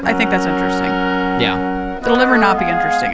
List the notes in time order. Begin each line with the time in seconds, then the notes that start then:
0.00 F#3 C#4 A#4 F#5
1.99 B3 F#4 D#5
2.28 A3
2.55 G#3 G#4 F5